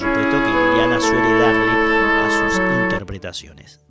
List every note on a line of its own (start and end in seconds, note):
0.00 0.50 C#4
0.00 2.99 E4
0.00 1.01 G#4
0.00 2.99 C#5
0.50 1.00 B3
1.00 2.00 A3
1.00 2.99 A4
2.00 2.50 G#3
2.52 2.99 F#3